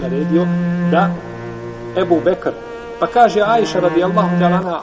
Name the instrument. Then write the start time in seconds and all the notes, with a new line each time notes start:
cello
0.00 F3
1.16 A#2
2.28 A#3
3.44 D#3
4.03 F3